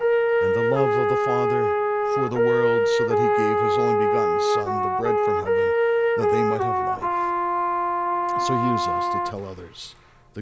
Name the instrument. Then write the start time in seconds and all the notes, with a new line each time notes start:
trombone
0.00 A#4
0.75 G#4
2.35 A#4
3.10 G#4
4.65 F#4
5.04 G#4
5.45 A#4
6.21 G#4
6.58 F#4
7.01 F4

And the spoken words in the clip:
and the love of the Father for the world so that he gave his only begotten Son, the bread from heaven, that they might have life. So use us to tell others the